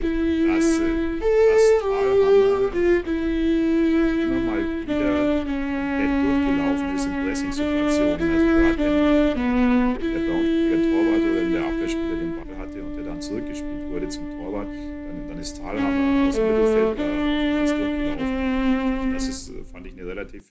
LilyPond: \new Staff \with { instrumentName = "viola" } { \time 4/4 \tempo 4 = 99 e'2 a'4 g'4~ | g'8 f'8 e'2. | d'4 cis'2.~ | cis'8 d'4 e'4 d'4 b8~ |
b8 e'2.~ e'8~ | e'8 d'2.~ d'8~ | d'2 cis'4 a4 | d'2 c'2 | }